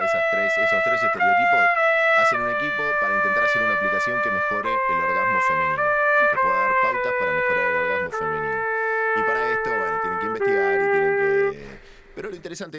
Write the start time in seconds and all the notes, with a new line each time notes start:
0.00 E5
1.19 F5
1.76 E5
2.33 D5
4.64 C5
5.76 D5
6.36 C5
6.93 B4
8.12 A4
10.40 G4